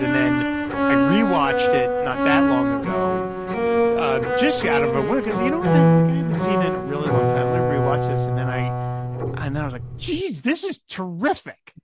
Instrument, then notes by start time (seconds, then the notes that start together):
double bass
0.00 D4
0.73 C#4
1.43 B3
2.13 C#4
2.84 F#3
3.53 A#3
4.25 B3
4.61 A#3
4.96 G#3
5.33 F#3
5.65 E3
6.37 F#3
7.09 B2